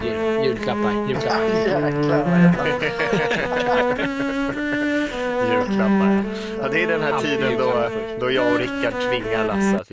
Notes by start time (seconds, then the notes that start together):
0.00 A3
0.57 G#3
1.16 A3
1.69 D3
2.25 F3
2.55 B3
2.80 A#3
3.41 B3
3.96 C#4
4.53 D4
5.10 B3
5.66 G3
6.22 A3
8.35 D4
8.64 C#4
8.91 B3
9.22 A3
9.50 G3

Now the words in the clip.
börja? Jul, julklappar, julklappar. Jäklar jag Julklappar, ja. ja. Det är den här Alltid tiden då, då jag och Rickard tvingar Lasse att